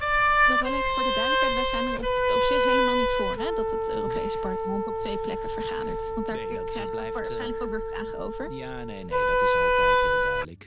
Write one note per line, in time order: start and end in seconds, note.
0.00 0.64 D5
0.64 1.99 C5
2.02 3.37 B4
3.37 9.10 A4
9.10 10.45 B4